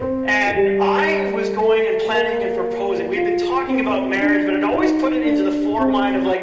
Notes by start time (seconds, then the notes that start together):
0.00 C4
0.54 G3
1.58 A3
2.11 A#3
3.15 F4
3.67 C4
4.19 D4
4.74 D#4
5.22 D4
5.78 C4